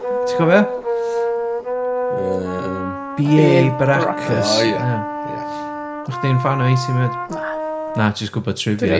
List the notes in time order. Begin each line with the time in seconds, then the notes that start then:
0.00 B3
0.81 A#3
1.63 B3
2.43 C#4
3.25 D4
6.10 F4
7.29 D#4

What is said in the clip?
Ti'n cofio? Um, B.A. Baracus. O, ie. O'ch di'n fan o Easy Med? Na. Na, jyst gwybod trivia.